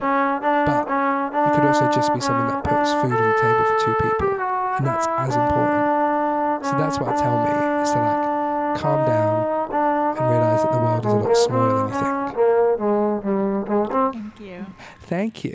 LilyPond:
\new Staff \with { instrumentName = "trombone" } { \time 4/4 \tempo 4 = 136 cis'4 d'4 cis'4 d'4~ | d'4 cis'4 d'4 a'4~ | a'4. g'8 fis'4 e'4 | d'2. cis'4 |
d'1 | dis'2 d'4 dis'4~ | dis'4 gis8 ais8 c'4 cis'4 | ais4 gis4 g4 gis8 c'8 | }